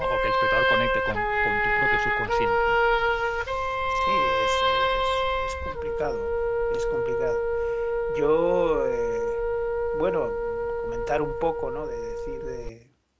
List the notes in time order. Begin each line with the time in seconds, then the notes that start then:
0.00 C5
1.14 G#4
2.28 A#4
3.46 C5
5.75 A#4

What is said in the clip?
O que el espectador conecte con, con tu propio subconsciente. Sí, es, es, es complicado, es complicado. Yo, eh, bueno, comentar un poco, ¿no? De decir de